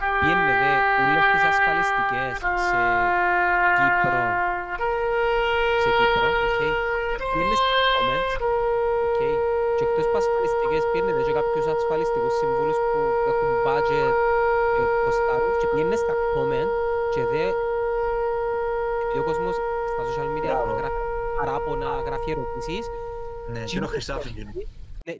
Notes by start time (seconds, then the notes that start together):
0.00 G4
2.41 F4
4.78 A#4
7.19 C5
8.40 A#4